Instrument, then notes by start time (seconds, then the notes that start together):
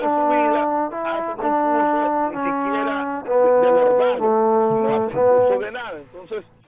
trombone
0.00 D4
0.90 E4
1.41 D4
2.32 C#4
3.26 B3
4.17 A3
5.14 B3